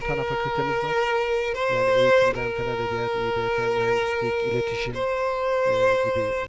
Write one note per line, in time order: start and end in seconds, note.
0.00 1.54 A#4
1.54 2.33 C5
2.34 4.91 A#4
4.94 6.47 C5